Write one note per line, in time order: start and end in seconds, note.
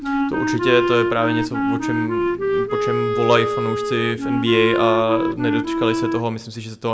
0.00 0.30 C#4
0.30 0.57 D#4
0.57 1.16 F4
1.16 1.46 D#4
1.50 1.78 C#4
1.78 2.07 D#4
2.07 2.37 F4
2.37 2.67 G4
2.67 4.15 G#4
4.16 4.44 C#4
4.44 5.03 F4
5.03 5.33 E4
5.35 5.62 D4
5.62 6.22 E4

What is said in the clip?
To určitě, to je právě něco, o čem, po čem volají fanoušci v NBA a nedočkali se toho, myslím si, že se toho